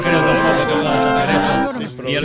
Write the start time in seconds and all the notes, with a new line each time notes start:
0.00 C3 E4 G4 C5
0.45 C4
0.64 A#3 D4
0.83 A3 C4 C5 F5
1.24 G3 D4 A#4 G5
1.49 E4